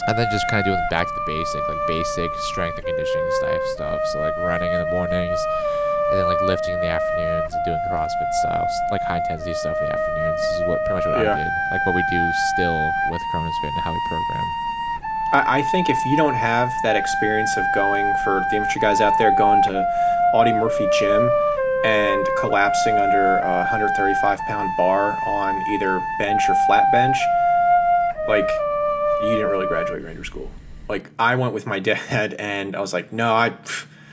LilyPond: \new Staff \with { instrumentName = "flute" } { \time 4/4 \tempo 4 = 64 f''4 d''2 c''4 | dis''2 d''4 dis''4 | f''2 dis''2 | g''2 ais''2 |
a''2 g''2 | a''8 g''8 f''4 d''4 c''4 | f''4 g''4 a''2 | g''4 f''4 dis''8 d''4. | }